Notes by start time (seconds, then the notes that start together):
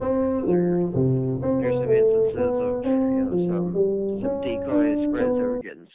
0.00 C4
0.46 F3
0.94 C3
1.42 C4
1.63 B3
1.86 A3
2.37 B3
2.83 C4
3.30 F3
3.74 G3
4.22 C#4
4.69 D4
5.18 B3